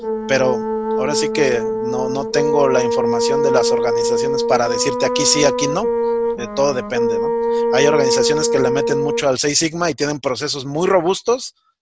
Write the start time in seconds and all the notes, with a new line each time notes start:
0.00 A3
2.31 A#3
4.60 B3
5.80 A#3
6.35 G#3
6.92 A#3